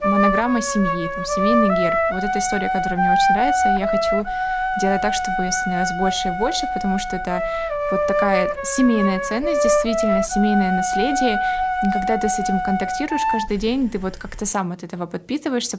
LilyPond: \new Staff \with { instrumentName = "flute" } { \time 4/4 \tempo 4 = 142 d''4 cis''2 d''4 | e''4 fis''2 g''4 | fis''4 e''4 fis''2~ | fis''1~ |
fis''4~ fis''16 e''4 d''4.~ d''16~ | d''16 cis''2 d''4 e''8.~ | e''16 fis''2.~ fis''8.~ | fis''2. a''4 | }